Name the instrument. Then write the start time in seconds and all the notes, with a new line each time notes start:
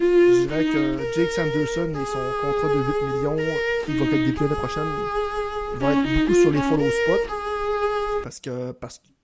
viola
0.00 F4
0.49 D#4
0.98 A#4
1.94 G#4
3.38 A#4
3.86 D#4
4.36 G#4
5.81 C#4
6.04 D#4
6.27 F4
6.54 C#4
6.79 A#4
7.28 G#4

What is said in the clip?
je dirais que Jake Sanderson et son contrat de 8 millions qui va débuter l'année prochaine va être beaucoup sur les follow spots parce que, parce que